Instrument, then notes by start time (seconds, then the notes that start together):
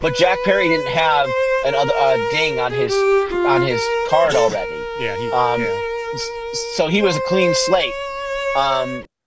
violin
0.01 B4
1.24 C5
1.64 A#4
2.69 G#4
2.88 G4
3.30 F4
3.68 A#4
4.08 C5
4.30 A4
4.53 A#4
6.98 C5
7.79 C#5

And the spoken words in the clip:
But Jack Perry didn't have another uh, ding on his on his card already yeah. He, Um, yeah, so he was a clean slate. Um,